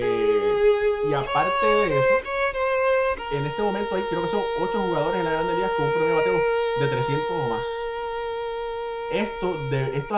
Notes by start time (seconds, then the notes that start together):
0.00 G#4
1.26 C#5
1.89 C5
2.24 C#5
2.53 C5
3.18 A#4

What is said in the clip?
Y aparte de eso, en este momento hay, creo que son ocho jugadores en la Grande Liga con un promedio de bateo de 300 o más. Esto de, estos